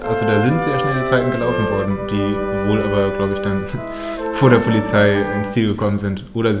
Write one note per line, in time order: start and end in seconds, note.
0.00 0.47 A3
0.00 0.47 A4
0.00 0.48 C5
0.00 0.93 F5
0.47 0.91 B3
0.47 1.40 G4
0.47 1.18 D5
0.91 1.38 C4
0.91 1.38 E5
1.18 1.87 C5
1.38 1.86 F3
1.38 1.86 A4
1.38 3.71 D5
1.86 3.72 G3
1.86 3.73 G4
1.86 4.20 B4
3.73 4.17 G#3
3.73 4.64 E4
3.73 4.16 E5
4.16 4.40 A3
4.16 5.12 A4
4.16 4.63 C5
4.44 4.63 G3
4.63 5.09 F#3
4.63 5.57 D4
4.63 5.12 D5
5.09 5.56 G3
5.09 5.59 G4
5.09 5.59 B4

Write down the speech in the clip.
also da sind sehr schnelle Zeiten gelaufen worden, die wohl aber, glaube ich, dann vor der Polizei ins Ziel gekommen sind oder sie